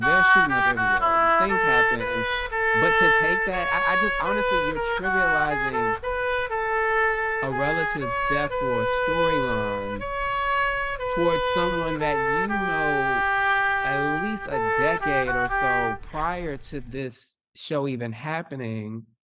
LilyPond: \new Staff \with { instrumentName = "oboe" } { \time 4/4 \tempo 4 = 120 fis'4 g'8 fis'8 e'4 a'4 | b'4 a'2 cis''4~ | cis''8 b'4 ais'8 fis'4 gis'8 a'8 | b'4 a'2 gis'4 |
cis''4 b'2. | cis''2 b'2 | a'4 g'2.~ | g'4 a'4 g'8 fis'8 g'4 | }